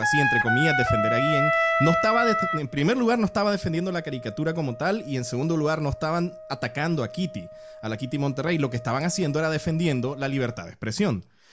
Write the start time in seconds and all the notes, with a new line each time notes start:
0.00 G#5
0.45 F#5
0.86 E5
2.62 D#5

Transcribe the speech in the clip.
así entre comillas, defender a Guillén, no estaba, en primer lugar, no estaba defendiendo la caricatura como tal y en segundo lugar, no estaban atacando a Kitty, a la Kitty Monterrey. Lo que estaban haciendo era defendiendo la libertad de expresión.